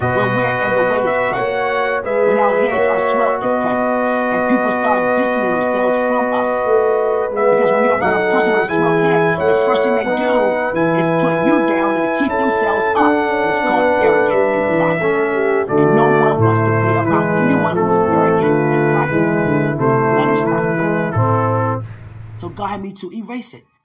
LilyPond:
<<
  \new Staff \with { instrumentName = "trumpet" } { \time 4/4 \tempo 4 = 88 dis''4. e''8 fis''4 e''4~ | e''4 dis''2.~ | dis''2~ dis''8. e''4 fis''16~ | fis''8. gis''4 fis''2 gis''16~ |
gis''2 a''4 fis''4~ | fis''4 e''2 d''4 | c''4 b'4 a'4 b'4~ | b'4 c''4 b'4 a'4 | }
  \new Staff \with { instrumentName = "horn" } { \time 4/4 b'2 cis''4 b'4 | cis''4 b'2.~ | b'2.~ b'8. a'16~ | a'8. gis'4 cis''4 b'4~ b'16~ |
b'2 a'2 | b'2 a'8 g'8 fis'4 | e'4. d'8 c'4 f'4 | e'1 | }
  \new Staff \with { instrumentName = "trombone" } { \time 4/4 fis'2. gis'4 | fis'1~ | fis'2~ fis'8. b4 dis'16~ | dis'8. e'2 dis'4 e'16~ |
e'2. d'4~ | d'2 cis'4 a4~ | a4 gis4 a2 | gis4 a4. gis8 c'4 | }
  \new Staff \with { instrumentName = "tuba" } { \time 4/4 b,4 b4 ais4 gis4 | ais4 b2.~ | b4.~ b16 a4 gis4 fis16~ | fis8. e4 a4 b4 e16~ |
e8. e'4~ e'16 cis'4 d'8 cis'8 | b8 a8 g8 e8 a4 d4 | a,4 e4 f8 e8 d4 | e8 d8 c8 d8 e4 a,4 | }
>>